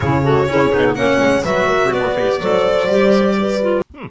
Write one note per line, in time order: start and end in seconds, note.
0.00 0.47 C#3
0.00 0.23 E4
0.00 0.24 G#4
0.00 0.94 C#5
0.23 0.47 F#4
0.23 0.48 A4
0.47 0.71 C#4
0.47 0.71 E4
0.47 0.95 G#4
0.71 0.94 B3
0.71 0.95 D#4
0.94 1.18 A#3
0.94 1.43 C#4
0.94 1.43 C#5
0.94 1.42 F#5
1.19 1.43 G#3
1.43 1.92 F#3
1.43 2.16 F#4
1.43 1.67 B4
1.43 1.92 E5
1.67 1.91 A#4
1.91 2.40 B3
1.91 2.39 B4
1.91 3.82 D5
2.17 2.40 G4
2.40 2.87 F#3
2.40 2.88 A4
2.40 3.37 C5
2.87 3.82 G3
2.87 3.61 G4
3.39 3.82 B4
3.61 3.82 F4